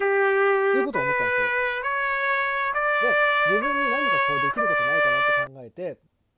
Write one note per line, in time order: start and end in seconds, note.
0.00 0.90 G4
0.93 1.82 B4
1.82 2.73 C#5
2.74 3.61 D5
3.61 4.52 C#5
4.56 5.47 D5